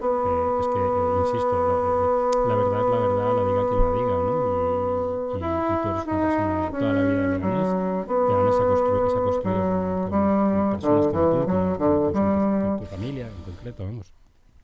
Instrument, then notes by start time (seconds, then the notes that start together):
bassoon
0.00 B3
5.40 E4
6.05 D#4
6.71 C#4
7.41 F#3
8.07 B3
9.44 F#3
10.10 G3
10.81 D3
11.12 E3
11.45 F#3
11.77 D3
12.13 G3